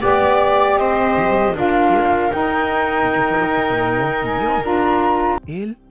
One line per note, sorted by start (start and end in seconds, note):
0.00 0.76 B3
0.00 1.54 G4
0.00 0.77 D5
0.76 1.53 C4
0.76 1.56 C5
0.76 1.54 D#5
1.54 2.30 D4
1.54 2.29 F4
1.54 5.38 A#4
1.54 2.32 F5
2.29 4.60 D#4
2.29 4.63 D#4
2.29 4.24 G5
4.24 4.63 G#5
4.61 5.38 D4
4.61 5.38 F4
4.61 5.38 A#5